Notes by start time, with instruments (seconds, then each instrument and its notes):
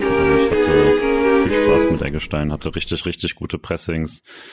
0.00 cello A#3, viola C#4, violin G4 A#4
0.50 cello B3, viola D#4, violin G#4
0.98 cello A#3, viola C#4, violin A#4
1.23 violin G4
1.47 cello G#3, viola D#4, violin G#4 B4
1.72 viola E4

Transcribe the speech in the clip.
Also ich hatte viel Spaß mit Eggestein, hatte richtig, richtig gute Pressings,